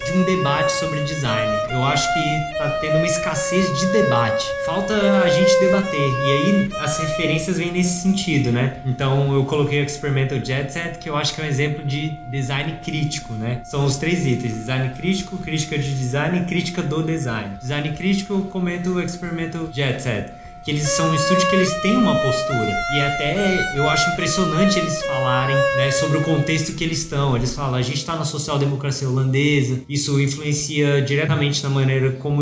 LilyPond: \new Staff \with { instrumentName = "violin" } { \time 4/4 \tempo 4 = 72 cis''4. dis''8 f''4 dis''4 | cis''2 c''4 cis''4 | dis''4 f''2.~ | f''1~ |
f''1~ | f''1~ | f''4 cis''4 dis''4 f''4 | fis''8 f''8 dis''4 cis''2 | }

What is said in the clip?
de um debate sobre design. Eu acho que tá tendo uma escassez de debate. Falta a gente debater. E aí as referências vêm nesse sentido, né? Então eu coloquei o Experimental Jet Set, que eu acho que é um exemplo de design crítico, né? São os três itens: design crítico, crítica de design e crítica do design. Design crítico, eu comento o Experimental Jet Set que eles são um estúdio que eles têm uma postura. E até eu acho impressionante eles falarem né, sobre o contexto que eles estão. Eles falam, a gente está na social-democracia holandesa, isso influencia diretamente na maneira como o